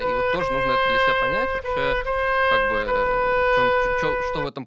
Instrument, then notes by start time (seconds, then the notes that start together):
oboe
0.00 B4
0.38 C5
1.63 B4
2.04 C5
2.86 B4